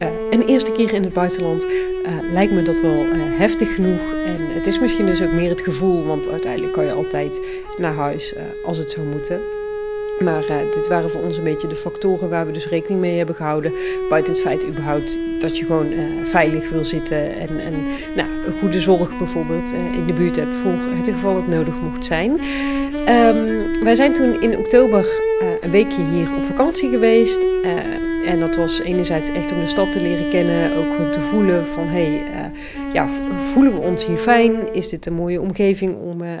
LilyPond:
\new Staff \with { instrumentName = "viola" } { \time 4/4 \tempo 4 = 55 a4 fis'4 e'4. dis'8 | e'4 fis'2 gis'4~ | gis'1~ | gis'8 fis'4 e'2~ e'8 |
dis'16 cis'16 dis'4 b2~ b8~ | b8 cis'8 d'8 e'4 a'4 cis'8~ | cis'8 fis'4 e'4 d'4.~ | d'2 cis'4 a4 | }